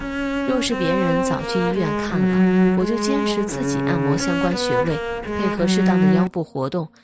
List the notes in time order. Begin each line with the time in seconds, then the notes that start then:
0.00 C#4
0.70 C4
1.39 A#3
1.74 G#3
2.11 F#3
2.79 G#3
3.51 C#3
4.19 C#4
4.52 B3
4.87 A#3
5.25 G#3
5.58 F#3